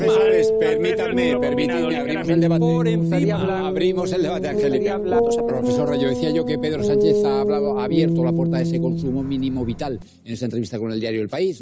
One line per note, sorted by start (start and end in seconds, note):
0.00 1.11 A3
1.11 2.23 B3
2.23 3.37 E3
3.38 4.50 F#3
4.50 5.07 G#3
5.10 5.61 A#3
5.61 6.74 B3
6.77 7.88 G#3
7.88 9.01 E3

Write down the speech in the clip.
profesores, permítanme, permitidme, abrimos el debate. Por Me gustaría encima. hablar- Abrimos el debate, Angélica. hablar- Profesor Rayo, decía yo que Pedro Sánchez ha hablado, ha abierto la puerta a ese consumo mínimo vital en esa entrevista con el diario El País.